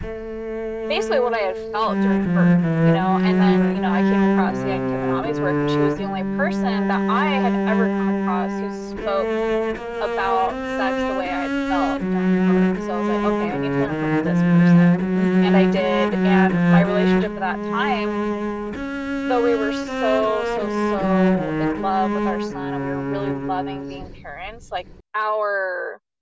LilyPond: \new Staff \with { instrumentName = "cello" } { \time 4/4 \tempo 4 = 80 a2~ a8 g8 f8 e8 | fis4 g4 c4 d4 | g1 | a4 ais4 c'4 cis'4 |
fis4 gis4 cis8 dis8 f4 | fis4 gis8 fis8 f8 fis8 gis4~ | gis4 cis'4. c'8 ais8 gis8 | fis8 dis8 gis4 cis2 | }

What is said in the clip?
basically what I had felt during birth, you know. And then, right. you know, I came across again Kim Anami's work, and she was the only person that I had ever come across who spoke about sex the way I had felt during birth. So I was like, okay, mm-hmm. I need to learn from this person. Mm-hmm. And I did. And my relationship at that time, though we were so, so, so in love with our son and we were really loving being parents, like our